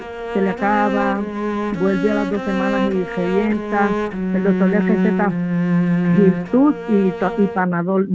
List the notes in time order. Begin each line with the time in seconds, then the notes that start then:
0.00 A#3
0.58 C4
1.16 G#3
1.74 C#4
2.35 C4
2.91 A#3
3.52 G#3
4.12 F#3
5.28 F3
6.46 A#3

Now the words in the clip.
se le acaba, vuelve a las dos semanas y revienta. El doctor le receta Giltus y, y Panadol,